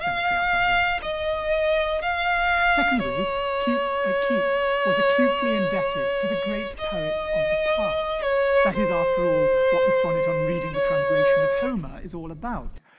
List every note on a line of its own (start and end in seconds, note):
0.00 1.00 F5
1.02 2.01 D#5
2.01 2.99 F5
2.99 6.74 C#5
6.78 8.22 D#5
8.22 8.72 C#5
8.74 10.73 C5
10.73 11.73 C#5